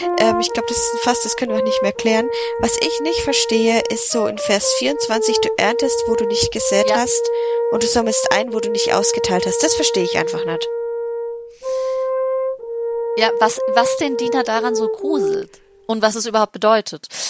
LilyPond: \new Staff \with { instrumentName = "horn" } { \time 4/4 \tempo 4 = 124 f'4 ais'2 c''4 | ais'1~ | ais'8 dis''8 d''8 c''8 ais'8 a'4 ais'8~ | ais'4. c''4 ais'4.~ |
ais'8 c''4 ais'2~ ais'8~ | ais'1 | c''2 ais'2 | c''4 ais'4 a'4 g'4 | }